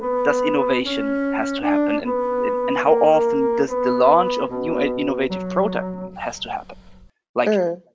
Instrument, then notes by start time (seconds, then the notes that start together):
bassoon
0.00 B3
0.84 C#4
1.61 D4
2.05 B3
2.85 A#3
3.67 B3
4.48 B2
5.29 F#3